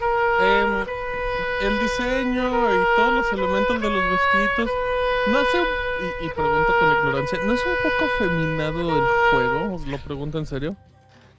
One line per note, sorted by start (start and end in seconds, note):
0.00 0.85 A#4
0.86 2.51 B4
2.51 3.36 A#4
3.36 3.79 B4
3.80 4.65 C#5
4.65 6.34 B4
6.36 7.15 A#4
7.15 8.84 B4
8.87 9.71 A#4